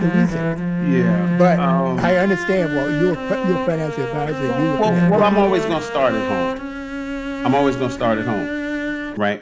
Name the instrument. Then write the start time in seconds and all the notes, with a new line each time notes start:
cello
0.00 F3
0.29 E3
0.56 F3
2.02 F4
2.58 D4
3.14 C4
3.70 A#3
4.30 C4
4.85 F3
5.15 G3
5.44 A3
5.74 A#3
6.01 C4
6.57 C#4
8.00 D4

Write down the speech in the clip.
the research. Yeah, But um, I understand. Well, you're a- you're a financial advisor. and you looking well, at well, I'm always going to start at home. I'm always going to start at home, right?